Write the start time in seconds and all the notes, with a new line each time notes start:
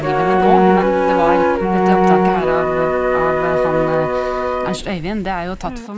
0.00 A#3 F#4 C#5 F#5
0.41 F#3 A#4
0.77 C#4 B4 G#5
1.20 F4
1.56 F#3 F#4 A#4
1.62 F#5
2.38 B3 B4 D#5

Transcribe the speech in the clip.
driver med nå. Men det var dette opptaket her av, av han Ernst Øyvind, det er jo tatt for